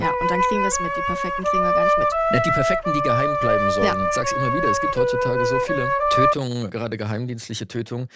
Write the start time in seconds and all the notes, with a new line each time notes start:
0.00 B4
0.71 C#5
1.43 D5
2.11 E5
2.83 D5
4.24 C#5
4.95 B4
5.67 C#5
5.99 D5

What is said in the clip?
ja. und dann kriegen wir es mit. Die perfekten kriegen wir gar nicht mit. Ja, die perfekten, die geheim bleiben sollen. Ja. Ich sag's immer wieder, es gibt heutzutage so viele Tötungen, gerade geheimdienstliche Tötungen.